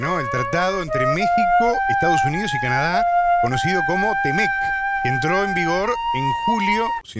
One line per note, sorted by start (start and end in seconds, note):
0.00 0.86 C#5
0.87 1.16 D#5
1.18 1.72 F5
1.72 2.30 G5
2.31 2.89 G#5
2.91 3.49 F5
3.50 5.83 G5
5.83 6.99 A#5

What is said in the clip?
¿no? El tratado entre México, Estados Unidos y Canadá, conocido como TEMEC, que entró en vigor en julio, si